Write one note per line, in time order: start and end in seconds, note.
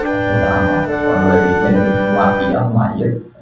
0.00 0.83 D4
0.00 0.86 B4
0.00 0.86 G5
0.06 2.53 D4
0.86 1.71 D3
0.86 1.70 A4
0.86 1.73 F#5
1.72 2.53 G3
1.72 2.53 B4
1.72 2.53 G5